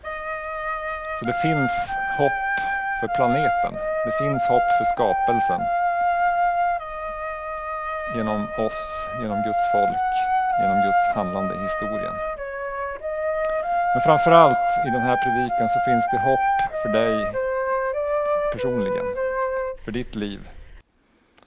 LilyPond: \new Staff \with { instrumentName = "flute" } { \time 4/4 \tempo 4 = 97 dis''2 f''4 g''4~ | g''4 f''4 dis''4 f''4 | g''4 f''2 dis''4~ | dis''2. f''4 |
fis''4 f''4 dis''2 | cis''4 dis''4 f''2 | g''4 f''4 g''4 dis''4 | c''4 d''4 b'4 c''4 | }